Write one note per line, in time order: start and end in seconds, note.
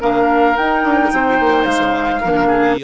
0.00 0.56 A#3
0.00 0.55 D4
0.00 1.11 A#4
0.00 0.56 F5
0.55 2.22 D#4
0.55 0.84 D#4
0.55 1.64 G5
0.84 1.11 D4
1.12 1.39 C4
1.12 2.20 C5
1.39 1.65 A#3
1.64 2.21 G#3
1.64 2.75 F5
2.20 2.78 A#3
2.20 2.78 D4
2.20 2.47 A#4
2.47 2.75 G#4